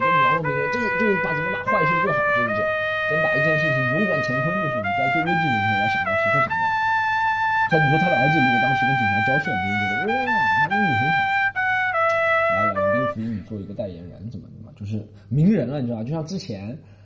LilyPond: \new Staff \with { instrumentName = "trumpet" } { \time 4/4 \tempo 4 = 146 c''4 b'2. | c''4 d''4 dis''2~ | dis''2.~ dis''8. f''16~ | f''8. g''2 e''4 a''16~ |
a''2~ a''8. g''4~ g''16~ | g''2. fis''4~ | fis''8 g''8 a''4 g''2 | fis''4 e''2 d''4 | }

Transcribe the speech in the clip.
就网络名人，这就把怎么把坏事做好就是这样，怎么把一件事情扭转乾坤，就是你在最危机的时候要想到，时刻想到。像你说他的儿子如果当时跟警察交涉，别人觉得哇，他英语很好，来来，我们英孚英语做一个代言人，怎么怎么，就是名人了，你知道就像之前